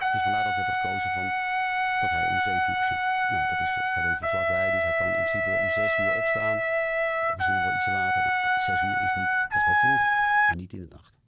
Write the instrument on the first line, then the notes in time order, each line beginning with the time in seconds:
trumpet
0.00 F#5
4.22 E5
7.38 F#5
9.50 G#5